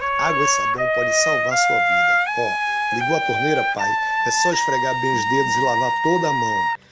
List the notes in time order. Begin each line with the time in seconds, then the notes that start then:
0.00 C#5
0.77 D#5
1.51 F5
2.26 G#5
3.00 G5
3.78 A5
4.52 A#5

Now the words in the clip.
água e sabão podem salvar sua vida. Ó. Oh, Ligou a torneira, pai? É só esfregar bem os dedos e lavar toda a mão.